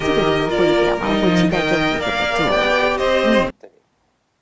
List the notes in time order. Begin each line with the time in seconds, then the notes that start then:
0.00 D#3 G4 A#4 D#5
0.48 A#3 F4 D5
1.02 G3 D#4 D#5
1.24 F3
1.50 D#3 A#4 D#5 G5
1.97 A#3 D5 F5
2.47 B3 G4 G5
2.97 C4 C5 D#5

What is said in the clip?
这个你们会聊吗？会期待政府怎么做吗？嗯，对